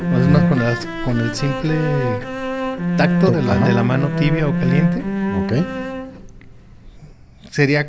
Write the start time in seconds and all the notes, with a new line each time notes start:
0.00 F3
0.55 F4
0.83 E4
1.12 D4
1.37 C4
1.66 B3
2.23 C4
2.78 F3
3.34 G3
3.88 E3
4.43 F3
5.02 G3
5.54 C4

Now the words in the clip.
Es más, con, las, con el simple tacto de la, de la, mano tibia o caliente. Ok. Sería